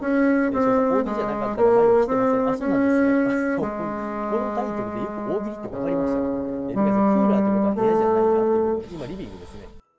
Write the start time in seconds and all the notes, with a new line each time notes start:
0.00 C#4
0.52 C4
1.05 G#3
1.56 A#3
2.06 C4
2.59 C#4
3.61 G#3
5.71 C#3
6.74 G3
7.74 A3